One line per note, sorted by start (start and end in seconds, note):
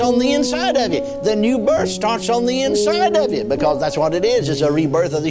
0.00 0.88 B3
0.88 1.76 C#4
1.77 2.64 F#3
2.64 3.52 G#3
3.57 4.39 C#4
4.39 5.27 C#3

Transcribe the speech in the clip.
on the inside of you. The new birth starts on the inside of you because that's what it is. It's a rebirth of the